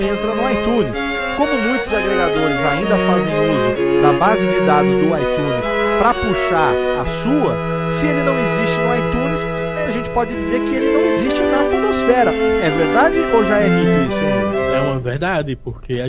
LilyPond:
<<
  \new Staff \with { instrumentName = "violin" } { \time 4/4 \tempo 4 = 128 dis''2 f''4 fis''4 | gis''8 fis''8 f''4 dis''2 | cis''2. dis''4 | e''4 fis''8 e''8 dis''4 e''4~ |
e''1~ | e''2. c''4 | d''4 e''4 f''2 | e''4 f''8 e''8 d''4 e''4 | }
  \new Staff \with { instrumentName = "violin" } { \time 4/4 c''2 cis''2 | dis''4. cis''4. c''4 | gis'4 ais'2 b'4~ | b'4 cis''4 b'2~ |
b'1~ | b'2. a'4 | g'2 a'4 g'4~ | g'4 a'4 b'4 c''4 | }
  \new Staff \with { instrumentName = "viola" } { \time 4/4 gis'2. ais'4 | gis'4. ais'16 b'16 ais'4 gis'8 fis'8 | f'4 fis'2. | gis'4 fis'2 gis'4~ |
gis'1~ | gis'2 e'2 | d'4 c'2 d'4 | c'2 g'2 | }
  \new Staff \with { instrumentName = "cello" } { \time 4/4 gis2 cis'8 c'8 ais4 | c'4 cis'4 fis4 gis4 | cis4 fis2 b8 ais8 | gis4 ais4 b4 e4~ |
e1~ | e2 gis4 a4 | b4 c'4 a4 b4 | c'4 f4 g4 c4 | }
>>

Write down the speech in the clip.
entra no iTunes. Como muitos agregadores ainda fazem uso da base de dados do iTunes para puxar a sua, se ele não existe no iTunes, a gente pode dizer que ele não existe na Podosfera. É verdade ou já é mito isso, hein, Miro? É uma verdade, porque a